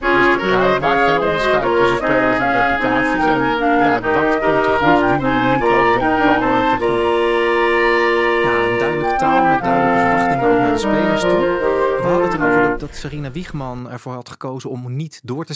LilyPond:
<<
  \new Staff \with { instrumentName = "flute" } { \time 4/4 \tempo 4 = 150 cis''4. dis''8 f''4 dis''4 | cis''4 dis''4 f''4 gis''4 | g''8 gis''8 f''4 dis''2 | f''8 g''8 gis''4 ais''4 g''4 |
a''4 ais''2.~ | ais''2~ ais''8 g''4. | f''2. dis''4 | d''8 c''2~ c''8 ais'4 | }
  \new Staff \with { instrumentName = "oboe" } { \time 4/4 gis'4 ais'8 c''8 cis''4 c''4 | ais'4 gis'2. | ais'4. gis'8 g'4 ais'4~ | ais'4 c''4 d''4 ais'4 |
c''4 d''2.~ | d''2. c''8 g'8 | a'2 ais'2~ | ais'2~ ais'8 a'8 f'4 | }
  \new Staff \with { instrumentName = "clarinet" } { \time 4/4 f'4 fis'4 gis'4. fis'8 | f'4 dis'4 cis'4 dis'4~ | dis'4 d'4 dis'4 g'4 | f'4 dis'4 f'4 dis'4~ |
dis'4 f'2.~ | f'2. e'4 | c'2 d'4 dis'4 | f'4 g'4 f'8. dis'16 d'4 | }
  \new Staff \with { instrumentName = "bassoon" } { \time 4/4 cis'4 fis4 cis4 gis4 | ais4 c'4 cis'4 c'4 | ais2 dis4 dis'4 | d'4 c'4 ais4 dis'8 d'8 |
c'4 ais2.~ | ais2. c'4 | f2 ais8 a8 g4 | f4 dis4 f4 ais,4 | }
>>